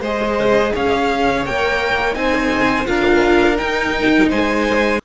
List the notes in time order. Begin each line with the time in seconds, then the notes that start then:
0.00 G#3 G#4 C5 D#5
0.73 C#4 C#5 F5
1.45 A#3 A#4 G5
2.13 C4 D#4 C5 G#5
2.85 D4 F4 A#4 F5
3.56 D#4 G5
4.28 G#3 C5 G#5